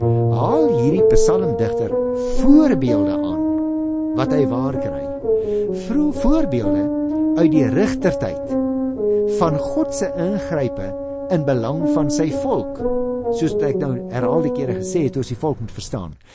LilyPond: \new Staff \with { instrumentName = "tuba" } { \time 4/4 \tempo 4 = 127 ais,4 ais4 a4 ais4 | b4 c'4 d'4 dis'4~ | dis'4 c'4 cis'4 a8 gis8 | fis4 cis'4 d'4 dis'4 |
c'4 cis'4 c'4 gis4 | cis'1~ | cis'4 d'4 cis'4 b4 | ais8 gis8 fis4 b4 fis4 | }